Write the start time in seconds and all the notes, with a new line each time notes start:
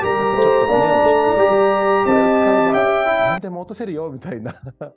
0.00 G3 G4 A#4 A#5
0.35 A3 C5
0.67 A#3 D4 D5
1.03 A3
1.35 G3 G4
2.05 C4 D#5 A5
2.69 C#4 E5 G5
3.05 E4